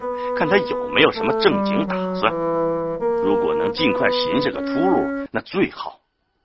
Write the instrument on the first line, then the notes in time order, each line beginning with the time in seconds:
bassoon
0.00 B3
1.15 A3
1.48 G3
1.86 F#3
2.25 E3
2.99 A#3
3.75 B3
4.51 C#4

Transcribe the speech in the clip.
看他有没有什么正经打算？如果能尽快寻下个出路，那最好。